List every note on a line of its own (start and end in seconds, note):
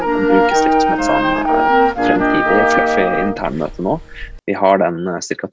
0.00 0.51 A#3
0.00 0.49 D4
0.00 0.96 A#4
0.00 0.25 A#5
0.27 0.49 F5
0.49 0.97 D#3
0.49 1.67 D#4
0.49 0.97 G5
0.97 1.46 G#3
0.97 1.45 C5
0.97 1.22 F5
1.22 1.34 G5
1.34 1.44 G#5
1.44 1.95 A#3
1.44 1.94 A#4
1.44 1.92 G5
1.67 1.91 C4
1.94 2.43 A#2
1.94 2.43 D4
1.94 2.19 G#4
1.94 2.18 F5
2.18 3.39 G4
2.18 3.38 D#5
2.43 3.39 D#3
2.43 3.39 A#3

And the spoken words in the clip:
den brukes litt som et sånn uh, fremtidig fluffy internmøte nå. Vi har den uh, ca.